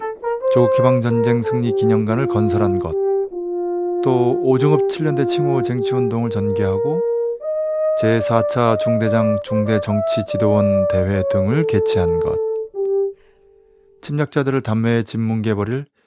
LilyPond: \new Staff \with { instrumentName = "horn" } { \time 4/4 \tempo 4 = 146 a'8 ais'8 c''4. ais'4 a'8 | g'4 f'2 g'4 | f'2. g'4 | f'2 g'4 ais'4~ |
ais'2 dis''2 | d''4 dis''4 d''4 c''8 d''8 | e''4 d''2 cis''4 | a'2. g'4 | }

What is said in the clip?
조국 해방 전쟁 승리 기념관을 건설한 것, 또 오중업 7년대 칭호 쟁취 운동을 전개하고 제4차 중대장 중대 정치 지도원 대회 등을 개최한 것, 침략자들을 담매에 짓뭉개버릴